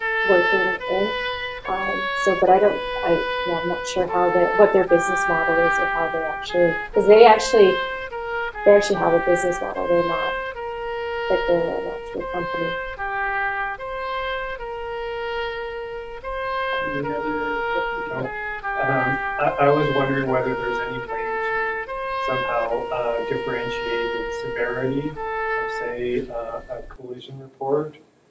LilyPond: \new Staff \with { instrumentName = "oboe" } { \time 4/4 \tempo 4 = 74 a'4 b'4 cis''4 b'4~ | b'4 a'4 g'2 | gis'8 ais'8 c''4 ais'8 gis'8 g'4 | c''4 ais'2 c''4 |
g'4 c''4 ais'2 | c''4 ais'4. gis'8 g'4 | c''4 ais'4 a'4 c''4 | ais'2. a'4 | }